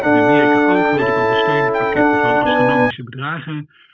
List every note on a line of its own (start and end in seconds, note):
0.00 0.97 D4
0.00 2.44 A4
0.00 0.75 F#5
0.75 0.98 G5
0.97 1.94 C#4
0.97 1.94 E4
0.97 1.70 A5
1.73 1.95 G5
1.94 2.90 D4
1.94 2.44 D4
1.94 2.43 F#5
2.45 2.90 B3
2.45 2.90 B4
2.45 2.90 G#5